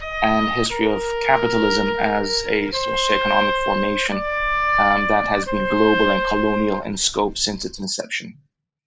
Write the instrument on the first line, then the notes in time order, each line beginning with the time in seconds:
oboe
0.00 D#5
0.70 A#4
2.72 C5
4.10 D5
5.46 C5